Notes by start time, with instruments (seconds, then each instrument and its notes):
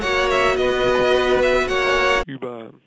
0.00 cello A#3, viola F#4, violin C#5 F#5
0.30 violin E5
0.56 cello B3, violin B4 D#5
1.42 violin E5
1.67 cello A#3, violin C#5 F#5